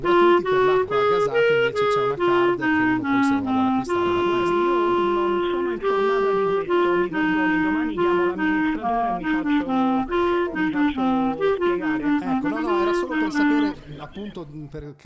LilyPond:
\new Staff \with { instrumentName = "clarinet" } { \time 4/4 \tempo 4 = 140 f'4 fis'4 gis'4 ais'4 | gis'4 f'4 dis'4 cis'4 | c'4 f'2.~ | f'4. g'2 f'8~ |
f'8 dis'2 f'4 dis'8~ | dis'8 ais4 dis'8 d'8 c'4 f'8~ | f'8 dis'8 d'8 c'4 g'8 f'8 dis'8 | d'8 c'8 d'16 dis'16 f'4 dis'8 d'4 | }